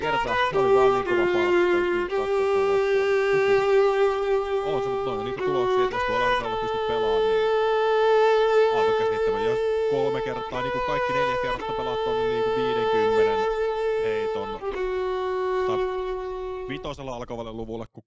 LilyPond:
\new Staff \with { instrumentName = "violin" } { \time 4/4 \tempo 4 = 114 ais'8 b'8 g'4 f'2 | g'1~ | g'2~ g'16 fis'4 b'8.~ | b'16 a'2.~ a'8.~ |
a'1 | b'2 a'2~ | a'2.~ a'8. g'16 | fis'1 | }